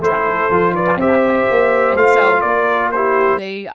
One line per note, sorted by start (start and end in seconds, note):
0.00 0.48 A3
0.00 0.50 E4
0.00 0.74 A4
0.00 0.74 C5
0.49 0.96 F3
0.49 0.99 F4
0.74 0.98 B4
0.74 0.99 D5
0.96 1.44 C4
0.96 1.96 G4
0.96 2.43 C5
0.96 1.96 E5
1.49 1.95 A#3
1.95 2.43 A3
1.95 2.94 F4
1.95 2.41 F5
2.41 3.39 A#3
2.41 2.93 A#4
2.41 2.89 D5
2.91 3.39 E4
2.91 3.39 G4
2.91 3.39 C5